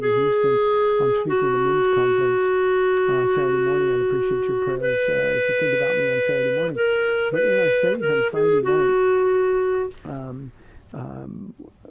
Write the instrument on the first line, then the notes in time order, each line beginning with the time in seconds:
clarinet
0.00 G#4
1.27 F#4
4.79 B4
6.75 A#4
7.32 B4
7.99 A#4
8.32 G#4
8.62 F#4